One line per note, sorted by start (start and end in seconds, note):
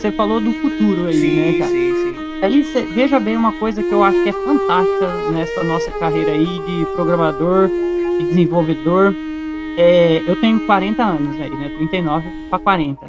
0.00 1.07 D#4
1.08 2.13 F4
2.13 3.74 D#4
3.77 4.31 F4
4.31 5.08 G4
5.08 5.35 G#4
5.36 5.90 A#4
5.90 6.44 G#4
6.45 7.51 G4
7.51 8.58 F4
8.58 12.85 D#4